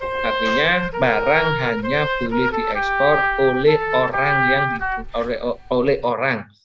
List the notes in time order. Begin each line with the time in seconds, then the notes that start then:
0.00 C5
0.92 A#4
1.83 C5
2.30 A#4
2.52 A4
2.74 G4
3.66 A4
4.11 G4
4.79 F#4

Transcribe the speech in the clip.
artinya barang hanya boleh diekspor oleh orang yang di, oleh, oleh orang